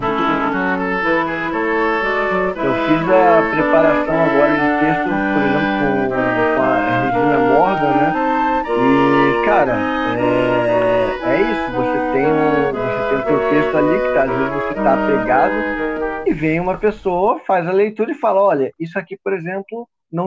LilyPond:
<<
  \new Staff \with { instrumentName = "flute" } { \time 4/4 \tempo 4 = 118 a'2 b'4 cis''4 | d''4 e''4 cis''4 d''4 | e''4 fis''4 g''2 | dis''4 f''2 g''4 |
a''4 ais''2 gis''4 | ais''2 gis''4 fis''4~ | fis''4 e''2 dis''4 | cis''4 dis''4 b'4 ais'4 | }
  \new Staff \with { instrumentName = "oboe" } { \time 4/4 e'4 fis'8 a'4 gis'8 a'4~ | a'4 b'4 a'4. gis'8 | a'2 b'2 | g'4 c''4 ais'2 |
c''4 d''2 dis''4 | ais'4 b'2. | cis''4 b'4 cis''4 b'4 | ais'8 gis'8 ais'4 gis'4. g'8 | }
  \new Staff \with { instrumentName = "clarinet" } { \time 4/4 cis'2 e'2 | fis'4 e'2 d'4 | e'4 d'2. | dis'2 d'4 dis'4~ |
dis'4 f'2 dis'4 | f'4 fis'4 e'4 dis'4 | cis'4 gis'4 fis'2 | g'8 gis'8 dis'2. | }
  \new Staff \with { instrumentName = "bassoon" } { \time 4/4 a8 gis8 fis4 e4 a4 | gis8 fis8 gis4 a4 b4 | cis'4 d'4 g2 | c'8 ais8 gis4 ais4 dis'8 d'8 |
c'4 ais2 c'4 | d'4 dis'4 e'4 b4 | ais4 gis4 ais4 b4 | e'4 g4 gis4 dis4 | }
>>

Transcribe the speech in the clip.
Tu, tu, eu fiz a preparação agora de texto, por exemplo, com, com a Regina Morgan, né? E, cara, é, é isso. Você tem, um, você tem o teu texto ali, que tá, às vezes você tá apegado, e vem uma pessoa, faz a leitura e fala, olha, isso aqui, por exemplo, não